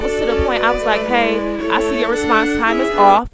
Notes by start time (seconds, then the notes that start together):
0.00 D4 F#4 A4 D5
0.26 C#4
0.51 B3 B4
0.79 A3
1.05 G#3 E4
1.59 A3 A4 C#5
2.10 D4 F#5
2.64 C#4 E4 G#4 E5
2.91 B3 D4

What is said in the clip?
was to the point. I was like, hey, I see your response time is off.